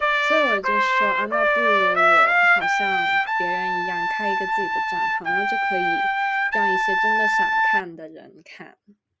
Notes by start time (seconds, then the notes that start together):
0.00 D5
0.64 C5
1.30 D5
1.95 E5
2.27 F5
2.61 G5
3.26 A5
5.24 G5
6.51 A5